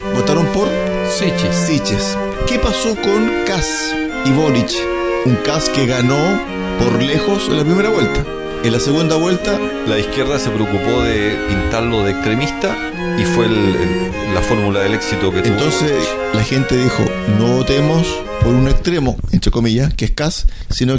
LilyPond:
<<
  \new Staff \with { instrumentName = "violin" } { \time 4/4 \tempo 4 = 102 d''1 | dis''4 f''4 g''4 f''8 dis''8 | cis''4 dis''4 f''4 dis''4~ | dis''4 f''4 dis''2~ |
dis''2 f''4 fis''4 | f''4. fis''8 gis''4 ais''4 | gis''4 fis''4 f''4 dis''8 f''8 | fis''8 f''8 dis''2. | }
  \new Staff \with { instrumentName = "violin" } { \time 4/4 b'4 c''8 b'8 c''4 b'4 | c''4 ais'2 c''4 | ais'4 gis'8 fis'8 f'4 ais'4 | gis'8 fis'8 f'4 g'2 |
gis'1~ | gis'4 ais'4 b'4 ais'4 | c''4 ais'4 gis'8 ais'8 c''4 | cis''2 c''8 ais'8 c''4 | }
  \new Staff \with { instrumentName = "viola" } { \time 4/4 g'4 a'2 g'4~ | g'4 f'4 dis'4 c'4 | f'4 dis'4 cis'2 | c'4 gis4 ais2 |
c'8 cis'8 dis'8 c'8 cis'4 dis'4 | cis'4. dis'8 f'2 | dis'4 cis'8 dis'8 f'8 fis'8 gis'4 | ais'2 fis'4 gis'4 | }
  \new Staff \with { instrumentName = "cello" } { \time 4/4 g4 fis4 f4 g4 | c'4 d'4 dis'4 a4 | ais4 c'4 cis'4 fis4 | gis4 cis4 dis2 |
gis8 ais8 c'8 gis8 cis'4 c'4 | cis'4 ais4 f4 fis4 | gis4 ais8 c'8 cis'4 c'4 | ais8 gis8 fis4 dis4 gis4 | }
>>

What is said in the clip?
Votaron por Siches. Siches. ¿Qué pasó con Kass y Boric? Un Kass que ganó por lejos en la primera vuelta. En la segunda vuelta la izquierda se preocupó de pintarlo de extremista y fue la fórmula del éxito que tuvo. Entonces la gente dijo, no votemos por un extremo, entre comillas, que es Kass, sino